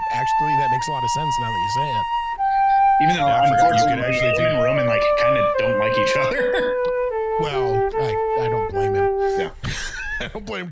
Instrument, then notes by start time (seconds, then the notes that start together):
flute
0.00 A5
0.78 A#5
2.37 G5
3.17 F5
3.97 D#5
4.75 D5
5.54 C5
6.35 B4
7.10 A4
7.51 G4
7.92 A4
8.71 G4